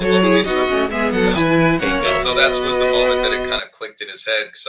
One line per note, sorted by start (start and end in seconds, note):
0.00 0.43 F#3
0.00 0.22 F#4
0.00 0.22 A4
0.00 0.43 C#5
0.22 0.45 E4
0.22 0.44 G#4
0.43 0.69 B3
0.43 0.68 D#4
0.43 0.89 F#4
0.43 0.89 D#5
0.68 0.89 A3
0.68 0.90 C#4
0.89 1.11 G#3
0.89 1.36 B3
0.89 1.13 G#4
0.89 1.11 E5
1.11 1.34 F#3
1.11 1.34 A4
1.11 1.34 F#5
1.34 1.79 E3
1.34 1.81 E4
1.34 1.79 B4
1.34 1.78 G#5
1.78 2.22 A#3
1.78 2.02 C#4
1.78 2.25 C#5
1.78 2.01 F#5
2.02 3.59 F#4
2.02 2.25 E5
2.22 3.58 B3
2.22 3.59 B4
2.22 3.59 D#5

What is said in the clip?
the Mona Lisa? No. Bingo. And so that was the moment that it kind of clicked in his head because